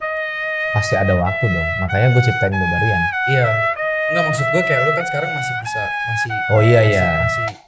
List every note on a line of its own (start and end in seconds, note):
0.00 1.25 D#5
1.25 1.88 E5
1.88 2.51 F#5
2.51 3.12 G#5
3.12 3.43 F#5
3.43 3.74 E5
3.75 4.38 D#5
4.38 4.99 E5
4.99 5.62 F#5
5.64 6.26 G#5
6.29 6.56 F#5
6.56 7.49 E5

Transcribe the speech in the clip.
pasti ada waktu dong. Makanya gue ciptain Indobarian. Iya. Enggak maksud gue kayak lu kan sekarang masih bisa masih Oh iya masih, iya. masih